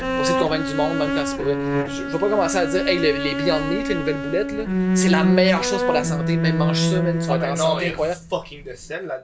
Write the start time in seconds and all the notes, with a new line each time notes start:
0.00 C4
0.46 C#4
1.42 C#3
1.86 C#4
4.65 F#3
5.57 B3
6.03 E3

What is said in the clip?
pour essayer de convaincre du monde, même quand c'est pas vrai. Je, je vais pas commencer à dire, hey, le- les Beyond Meat, les nouvelles boulettes, là, c'est la meilleure chose pour la santé, même mange ça, man, tu vas Ah, être ben en non, santé il y a incroyable. fucking de sel là-dedans.